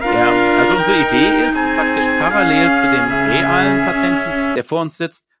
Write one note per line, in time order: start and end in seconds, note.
0.00 0.77 D4
0.00 0.79 F4
0.00 1.52 A#4
0.00 0.76 F5
0.77 1.53 D#4
0.77 2.31 D#4
0.77 1.54 G5
1.53 2.29 C4
1.53 4.56 G#4
1.53 2.30 G#5
2.30 4.56 C#4
2.30 3.07 C#4
2.30 3.06 F5
3.07 3.83 C#3
3.07 4.56 E5
3.85 4.56 C#4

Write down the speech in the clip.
Ja, also unsere Idee ist praktisch parallel zu dem realen Patienten, der vor uns sitzt,